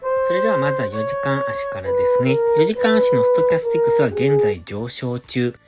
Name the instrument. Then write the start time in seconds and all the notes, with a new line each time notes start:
horn
0.02 C5
0.92 C#5
1.84 B4
2.26 A#4
2.75 B4
3.62 A#4
4.11 G#4